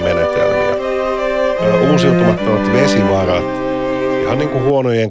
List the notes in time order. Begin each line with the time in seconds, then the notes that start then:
0.00 B3 G4 D5
0.76 C4 C5 D#5
1.18 D5
1.57 F3 G#4 D#5
1.98 F4
2.36 G3 D4 B4 D5
3.17 C3 D#4 G4 C5